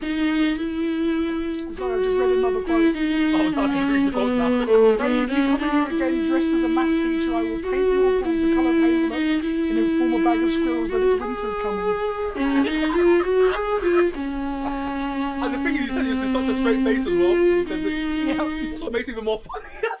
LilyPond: \new Staff \with { instrumentName = "viola" } { \time 4/4 \tempo 4 = 102 dis'4 e'2 fis'4~ | fis'8 e'8 dis'4 cis'4 b4 | a8 b8 cis'8 d'8 e'2~ | e'4 fis'4 e'4. dis'8 |
e'2~ e'8 fis'8 gis'4~ | gis'4 cis'8 dis'8 f'8 fis'8 gis'8 f'8 | cis'2. c'4~ | c'4 f'4 dis'2 | }